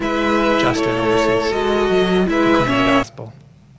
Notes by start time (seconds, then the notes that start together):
0.00 G#3 E4 B4 E5
0.73 A3 A4 C#5
1.51 G#3 F#4 D#5
1.89 F#3
2.26 G#3 E4 B4 E5
2.66 A#3 C#4 C#5